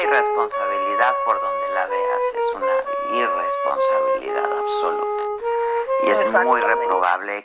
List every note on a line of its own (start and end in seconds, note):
0.02 0.49 G#4
0.50 1.87 C#5
1.87 2.32 B4
2.32 2.55 A#4
2.59 2.83 C5
2.83 3.74 C#5
3.74 4.21 C5
4.23 5.39 G#4
5.39 5.85 A#4
5.85 6.32 C5
6.33 7.03 A#4